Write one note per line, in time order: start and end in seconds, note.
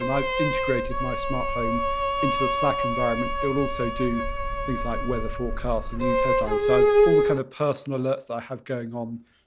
0.00 0.90 C5
0.90 5.98 C#5
5.99 6.45 C5
6.46 7.38 G#4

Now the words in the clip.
and I've integrated my smart home into the Slack environment. It will also do things like weather forecasts and news headlines. So I've, all the kind of personal alerts that I have going on